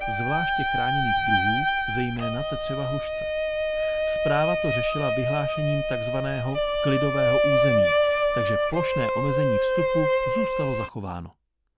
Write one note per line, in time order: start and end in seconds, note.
0.00 2.18 G5
2.19 6.54 D#5
6.54 8.72 D5
8.73 10.89 C5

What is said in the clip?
zvláště chráněných druhů, zejména tetřeva hlušce. Zpráva to řešila vyhlášením takzvaného klidového území, takže plošné omezení vstupu zůstalo zachováno.